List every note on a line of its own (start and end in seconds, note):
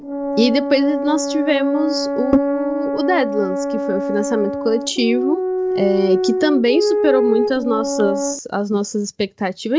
0.00 4.93 C#4
4.95 6.65 F#4
6.65 7.51 G#4
7.54 8.39 C#4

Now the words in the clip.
e depois nós tivemos o, o Deadlands, que foi um financiamento coletivo, é, que também superou muito as nossas, as nossas expectativas.